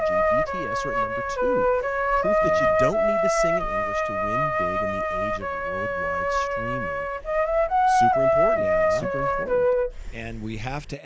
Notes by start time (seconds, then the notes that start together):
0.00 D#5
0.46 C#5
1.36 B4
1.81 C#5
2.22 D#5
2.91 E5
3.59 D#5
5.40 C#5
7.24 D#5
7.45 E5
7.68 F#5
8.12 E5
8.56 D#5
9.01 C#5
9.46 B4